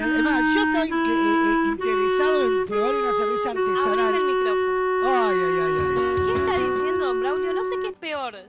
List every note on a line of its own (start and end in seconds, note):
0.00 0.87 D#4
0.88 1.76 E4
1.77 2.66 F#4
2.68 3.52 G#4
3.52 7.93 F#4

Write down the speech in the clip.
Es más, yo estaba eh, eh, interesado en probar una cerveza Abrime el artesanal. micrófono. Ay, ay, ay, ay. ¿Qué está diciendo Don Braulio? No sé qué es peor.